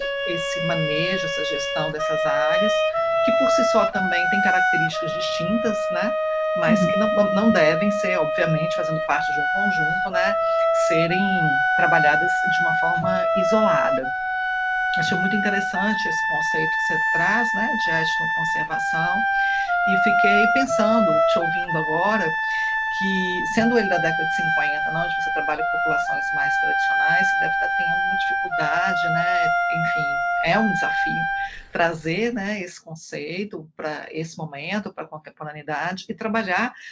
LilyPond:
\new Staff \with { instrumentName = "clarinet" } { \time 4/4 \tempo 4 = 61 cis''2 dis''4 e''4 | fis''4 dis''2.~ | dis''4~ dis''16 fis''4 e''4 fis''8.~ | fis''4~ fis''16 e''4 fis''4.~ fis''16 |
a''2. g''4 | f''4 e''8. g''16 a''2 | g''2 f''8 g''4.~ | g''4 f''2 g''4 | }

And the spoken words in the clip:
esse manejo, essa gestão dessas áreas, que por si só também tem características distintas, né, mas uhum. que não, não devem ser, obviamente, fazendo parte de um conjunto, né, serem trabalhadas de uma forma isolada. Achei muito interessante esse conceito que você traz, né, de etnoconservação, e fiquei pensando, te ouvindo agora, que, sendo ele da década de 50, não, onde você trabalha com populações mais tradicionais, você deve estar tendo uma dificuldade, né? Enfim, é um desafio trazer né, esse conceito para esse momento, para a contemporaneidade, e trabalhar